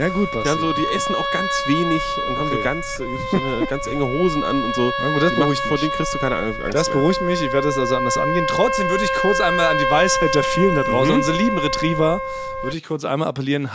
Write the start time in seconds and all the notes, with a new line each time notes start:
0.00 C#5
2.99 C5
3.73 C#5
6.74 C5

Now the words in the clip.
Ja, gut, Basti. Die haben so, die essen auch ganz wenig und haben so Okay. ganz, so eine, ganz enge Hosen an und so. Ja, gut, das die machen, beruhigt vor mich. denen kriegst du keine Angst Das mehr. beruhigt mich, ich werde das also anders angehen. Trotzdem würde ich kurz einmal an die Weisheit der vielen da draußen, unsere lieben Retriever, würde ich kurz einmal appellieren.